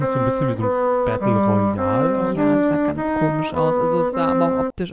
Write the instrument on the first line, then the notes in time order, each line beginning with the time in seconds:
bassoon
0.00 C4
0.60 B3
1.20 G3
1.76 C4
2.35 D4
2.96 D#4
3.53 B3
4.11 C4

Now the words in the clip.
nicht so ein bisschen wie so ein Battle Royale aus? Ja, es sah ganz komisch aus. Also es sah aber auch optisch